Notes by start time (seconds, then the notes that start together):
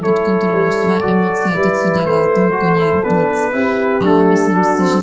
0.00 A3 E4 A4 C#5
0.51 G3
0.99 F#3 F#4 D5
1.52 G3 E4 B4
2.04 A3 C5
2.51 F#4 A4
2.78 E4
3.03 B3 D4 B4
3.52 C4 E4 G4
4.02 A3 D4 A4
4.52 D4 F#4
4.78 C4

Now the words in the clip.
pod kontrolou své emoce, to, co dělá toho koně, nic. A myslím si, že